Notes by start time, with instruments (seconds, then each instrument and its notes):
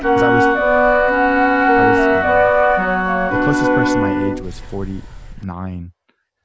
0.00 bassoon A#3, clarinet C#4, oboe F#4, flute F#5
0.55 clarinet B3, bassoon B3, flute D5
1.09 clarinet C#4, flute F#5
1.66 bassoon A#3
1.96 flute E5
2.22 clarinet B3, bassoon B3, flute D5
2.76 bassoon F#3, flute C#5
3.05 clarinet A#3
3.29 bassoon B2, clarinet D4, flute B4